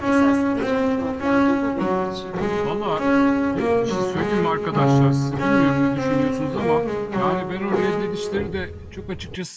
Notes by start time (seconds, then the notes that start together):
0.00 C#4
0.61 C4
1.19 C#4
1.78 F#3
2.40 G#3
2.98 C#4
3.59 A#3
3.89 F#3
4.19 G#3
4.75 C#3
5.38 C#4
5.96 C4
6.59 A#3
6.86 G#3
7.13 F#3
7.74 G#3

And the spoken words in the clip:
Esas derin problem de bu benim için. Valla bir, bir şey söyleyeyim mi arkadaşlar? Siz bilmiyorum ne düşünüyorsunuz ama yani ben o reddedişleri de çok açıkçası